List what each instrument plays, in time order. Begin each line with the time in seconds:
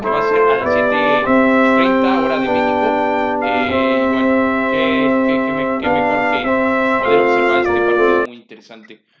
0.00 tuba A3, trombone E4, horn A4, trumpet C5
0.32 trombone F4
0.60 tuba B3, trombone E4, horn G4, trumpet D5
0.91 trombone D4
1.23 trombone C4, tuba C4, trumpet E5
1.84 trumpet G5
2.45 tuba B3, trombone D4
3.41 trumpet F5
3.67 tuba C4, trombone C4, trumpet E5
5.81 tuba B3, trombone D4, trumpet F5
6.44 tuba C4, trombone C4, trumpet E5
7.04 tuba A3, horn F4, trumpet F5
7.64 trombone A#3, tuba A#3, trumpet D5
7.96 tuba A3, trombone C4